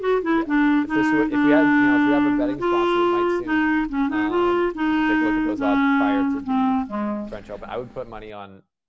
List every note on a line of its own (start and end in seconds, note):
0.00 0.21 F#4
0.22 0.43 E4
0.46 0.86 D4
0.86 1.29 D#4
1.29 2.58 D4
2.58 3.43 F4
3.43 3.86 D#4
3.89 4.09 C#4
4.09 4.29 D#4
4.29 4.72 F4
4.74 5.56 D#4
5.56 6.41 C#4
6.43 6.86 C4
6.86 7.29 G#3